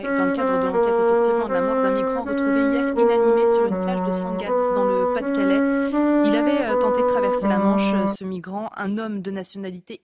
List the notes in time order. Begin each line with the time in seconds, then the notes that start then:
0.02 C#4
0.37 C4
0.72 A#3
1.48 C4
2.25 C#4
2.95 A#3
3.69 F#3
4.45 B3
5.19 C#4
5.91 D4
6.67 B3
7.40 G3